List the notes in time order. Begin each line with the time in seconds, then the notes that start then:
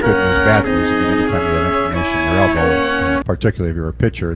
0.00 A#3 C#4 A#4 F#5
0.63 C4 D#4 G#4 D#5
1.27 C#4 E5
1.93 E4 C#5 G#5
2.56 A#3 C#4 F#5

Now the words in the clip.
Good news, bad news. I mean, anytime you have inflammation in your elbow, uh, particularly if you're a pitcher,